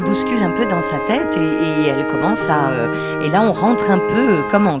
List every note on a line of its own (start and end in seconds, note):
0.00 0.58 C4
0.00 4.71 D#4
0.00 2.35 G#4
0.00 1.16 C5
0.58 1.16 C#4
1.16 2.37 D#4
1.16 3.52 A#4
2.37 3.53 D#3
2.37 3.54 G4
3.53 4.70 G#3
3.53 4.71 G#4
3.53 4.71 C5